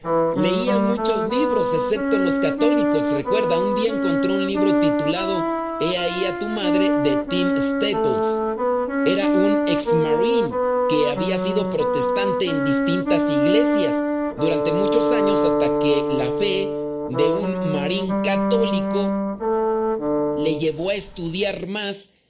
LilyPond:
\new Staff \with { instrumentName = "bassoon" } { \time 4/4 \tempo 4 = 93 e8 fis8 g8 a8 b4 cis'4 | d'4 b4 cis'4 d'4 | e'4~ e'16 f'4 d'4 cis'8.~ | cis'16 a4 b8 cis'8 d'4 ais8.~ |
ais16 b4 fis4 b4 cis'8.~ | cis'16 d'2 d4.~ d16~ | d2~ d8 e8 fis4 | g2 a4 d4 | }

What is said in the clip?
Leía muchos libros, excepto los católicos. Recuerda, un día encontró un libro titulado He ahí a tu madre de Tim Staples. Era un ex-marine que había sido protestante en distintas iglesias durante muchos años hasta que la fe de un marín católico le llevó a estudiar más